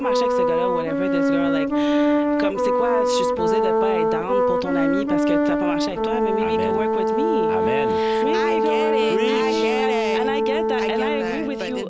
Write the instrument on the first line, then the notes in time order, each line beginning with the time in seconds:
bassoon
0.00 B3
0.85 C#4
1.69 D4
2.54 B3
3.36 A3
4.26 B3
4.62 C#4
5.06 D4
5.95 A3